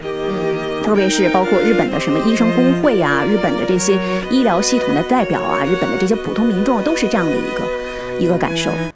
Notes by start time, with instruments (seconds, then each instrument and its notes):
0.00 cello D#3, viola A#3, violin G4 D#5
0.94 cello D#4, viola D#4, violin A#4 G5
1.42 cello D4, viola F4, violin F5
1.85 cello C4, violin C5 D#5
1.92 viola G4
2.36 cello F3, viola F4
2.82 cello A#3, violin A#4 D5
3.75 cello F#3, viola F#4, violin C#5
4.22 cello B3, violin B4 D#5
5.17 cello A#3, violin C#5
5.64 violin F#5
6.09 cello B3, violin B4 D#5
7.98 cello B2
8.45 cello E3, viola E4, violin G#5
8.70 viola D#4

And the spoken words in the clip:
嗯，特别是包括日本的什么医生工会啊，日本的这些医疗系统的代表啊，日本的这些普通民众都是这样的一个一个感受。